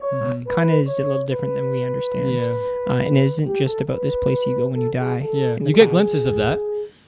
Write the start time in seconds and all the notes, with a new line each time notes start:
0.00 C#5
0.45 B4
0.85 C#5
1.29 B4
3.45 G4
3.66 A4
3.90 B4
4.73 A4
4.98 G#4
5.20 A4
5.58 G#4